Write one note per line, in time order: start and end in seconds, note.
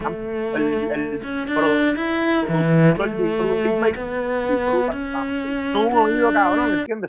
0.00 1.22 A3
1.23 1.48 C#4
1.48 1.95 D4
1.95 2.45 E4
2.48 2.96 E3
2.96 3.94 A3
3.95 4.92 B3
4.92 5.90 C#4
5.91 6.86 D4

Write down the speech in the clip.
el, el productor disfruta, disfruta sample. un oído cabrón, ¿entiendes?